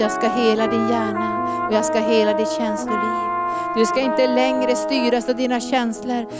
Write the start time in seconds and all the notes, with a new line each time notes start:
0.00 F#4
0.58 G4
1.15 F4
1.71 D#4
2.86 F4
4.02 D#4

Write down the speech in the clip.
jag ska hela din hjärna och jag ska hela ditt känsloliv. Du ska inte längre styras av dina känslor,